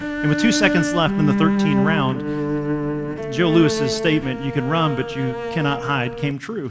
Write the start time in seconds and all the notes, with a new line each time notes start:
0.00 D4
1.05 G3
2.12 D3
3.16 A3
4.21 A#3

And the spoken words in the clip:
And with two seconds left in the 13th round, Joe Louis's statement, you can run, but you cannot hide, came true.